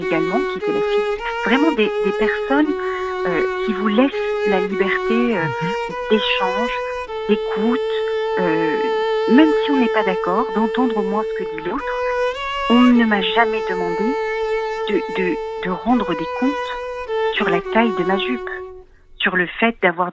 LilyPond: \new Staff \with { instrumentName = "violin" } { \time 4/4 \tempo 4 = 102 fis'4 gis'4 ais'4 gis'4~ | gis'8 fis'2~ fis'8 gis'4 | fis'4 ais'4 b'2 | a'1~ |
a'1 | b'4 cis''4 a'2~ | a'2. b'4~ | b'4 a'8 g'8 fis'2 | }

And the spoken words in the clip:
également, qui était la fille, vraiment des, des personnes euh, qui vous laisse la liberté euh, mmh d'échange, d'écoute, euh, même si on n'est pas d'accord, d'entendre au moins ce que dit l'autre. On ne m'a jamais demandé de, de, de, rendre des comptes sur la taille de ma jupe, sur le fait d'avoir